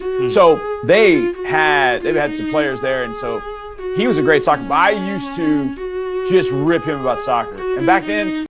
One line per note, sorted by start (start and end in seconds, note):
0.00 0.44 F#4
0.45 0.90 G#4
0.91 1.11 F#4
1.11 1.34 F4
1.34 2.00 F#4
2.00 2.23 F4
2.23 2.68 D#4
2.68 3.78 G#4
3.78 4.44 F#4
4.47 5.76 C#4
5.76 6.65 F#4
6.66 7.55 G#4
7.57 7.79 F#4
7.79 8.01 E4
8.01 8.46 D#4